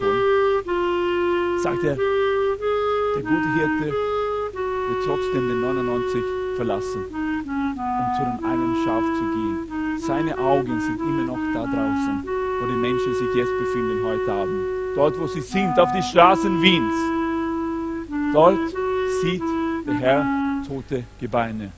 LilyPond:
\new Staff \with { instrumentName = "clarinet" } { \time 4/4 \tempo 4 = 93 g'4 f'2 g'4 | gis'4 dis'4 gis'4 fis'4~ | fis'2. dis'8 cis'8 | b4 e'2 dis'8 e'8 |
fis'8 dis'8 e'8 dis'8 cis'4 fis'4~ | fis'1 | b4 e'2. | d'8 e'8 fis'4 e'8. d'16 cis'4 | }